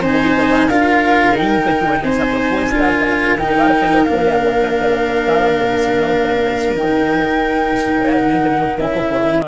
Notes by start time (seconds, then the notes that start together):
0.00 C4 D#4 C5 G#5
0.67 D4 F4 A#4 F5
1.33 D#4 G5
2.02 C4 C5 G#5
2.70 D4 F4 A#4
3.38 D#4 G5
4.04 A#3 D4 F5
6.75 D#4 G5
8.09 F#5
8.77 C#4 E4 E5